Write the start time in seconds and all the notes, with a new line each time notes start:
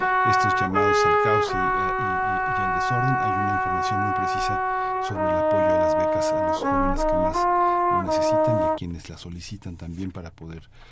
0.00 F#4
0.74 G#4
1.48 F#4
5.14 D#4
6.62 C#4
6.96 D#4
7.33 F4
8.05 D#4